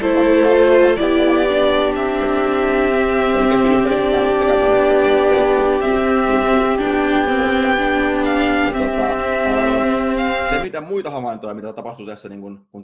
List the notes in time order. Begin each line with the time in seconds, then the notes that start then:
0.00 A3 E4 A4 C5
0.48 F4
0.96 B3 E4 G4 D5
1.48 D4
1.95 C4 E5
2.92 C4
3.88 D4 D5
4.60 B3
5.80 C4 E5
6.78 B3 D4 G5
7.27 C4
7.78 D4
8.24 F5
8.72 C4 E5
10.16 F5